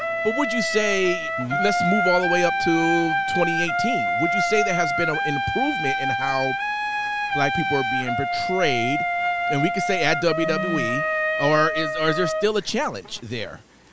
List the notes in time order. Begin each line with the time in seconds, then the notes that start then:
0.00 E5
1.50 F5
2.22 G5
3.67 F5
5.13 G5
6.59 G#5
7.30 G5
8.05 F5
10.28 D#5